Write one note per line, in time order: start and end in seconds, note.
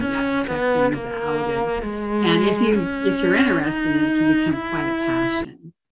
0.00 0.45 C#4
0.47 0.92 B3
0.93 1.82 A#3
1.82 2.73 G#3
2.74 3.63 C#4
3.63 4.52 D#4
4.52 5.43 E4